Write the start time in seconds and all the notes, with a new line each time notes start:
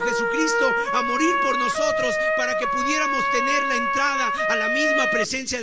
0.00 A#4
0.85 C#5
1.74 D#5
2.62 C#5
4.37 D#5